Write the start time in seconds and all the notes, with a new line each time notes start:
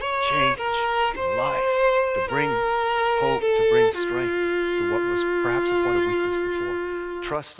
0.00 C#5
0.57 A#4
1.15 C5
2.28 A#4
3.40 A4
3.94 F4